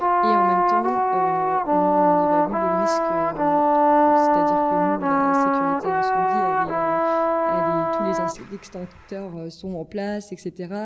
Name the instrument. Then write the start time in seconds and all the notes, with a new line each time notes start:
trombone
0.00 F4
0.83 F#4
1.65 D4
2.52 E4
3.35 D4
4.99 C#4
5.84 F#4
6.68 E4